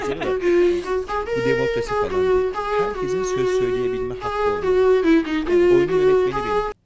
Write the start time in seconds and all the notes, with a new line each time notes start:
0.00 G#4
0.23 F#4
0.40 F4
0.83 F#4
1.08 G#4
1.26 A#4
1.87 G#4
2.10 F#4
2.53 G#4
2.94 F#4
4.21 G#4
4.62 F#4
5.03 E4
5.25 D#4
5.46 F4
5.88 F#4
6.32 G#4